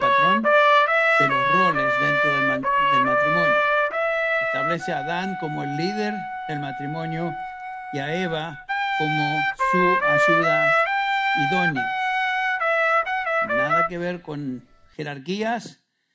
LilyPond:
\new Staff \with { instrumentName = "trumpet" } { \time 4/4 \tempo 4 = 138 cis''4 d''4 e''4 cis''4 | d''2 cis''4 d''4~ | d''4 e''2 fis''4~ | fis''1~ |
fis''1 | g''2 c''4 d''4 | e''4 g''2 fis''4~ | fis''4 e''4 fis''8 e''8 d''8 e''8 | }